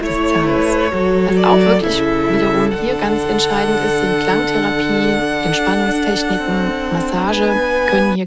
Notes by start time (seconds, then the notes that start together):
0.00 A3 E4 C#5
0.46 B4
0.92 F#3 F#4 A4
1.37 D5
1.81 C#3 E4 E5
2.70 D3 D4 F#5
5.48 D4
6.38 C4
7.26 B3 B4 G#5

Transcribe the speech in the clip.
des Zahnes. Was auch wirklich wiederum hier ganz entscheidend ist, sind Klangtherapie, Entspannungstechniken, Massage können hier